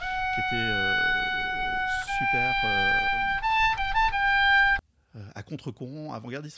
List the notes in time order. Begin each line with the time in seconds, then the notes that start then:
0.00 F#5
2.07 G5
3.42 A5
3.77 G5
3.94 A5
4.11 G5